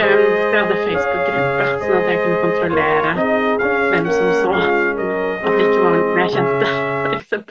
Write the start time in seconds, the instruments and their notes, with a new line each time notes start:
0.00 tuba G#3, trombone G#4, horn C5, trumpet D#5
0.92 tuba C#4, horn C#5, trumpet F5
1.36 tuba C#3
1.79 tuba G#3, horn C5, trumpet D#5
2.69 tuba A#3, trombone F4, horn A#4, trumpet C#5
3.15 tuba C4, trombone D#4, horn G#4, trumpet D#5
3.58 trombone C#4, tuba C#4, trumpet F5
4.04 tuba A#3, horn A#4, trumpet F#5
4.51 tuba G#3, horn F4, trumpet F5
4.94 tuba F#3, horn A#4, trumpet D#5
5.40 tuba G#3, trombone C4, horn G#4
6.32 tuba C#3, trombone C#4, trumpet E5